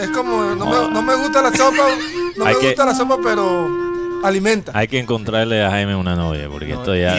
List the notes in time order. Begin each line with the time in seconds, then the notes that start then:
0.00 D#4
0.21 F4
0.60 D#4
2.11 F4
2.35 G4
2.74 C4
3.13 F4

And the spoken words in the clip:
Es como, no me, no me gusta la sopa, no Hay me que- gusta la sopa, pero alimenta. Hay que encontrarle a Jaime una novia, porque esto ya.